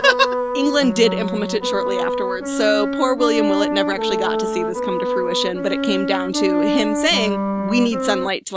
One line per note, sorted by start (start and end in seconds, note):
0.00 0.78 B3
0.80 1.59 F#3
1.59 2.38 B3
2.39 3.17 C#4
3.17 3.95 D4
3.95 4.73 A3
4.73 5.52 B3
5.53 6.32 C#4
6.32 7.10 D4
7.10 7.89 G3
7.91 8.28 C4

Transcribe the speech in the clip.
England did implement it shortly afterwards, so poor William Willett never actually got to see this come to fruition, but it came down to him saying, We need sunlight to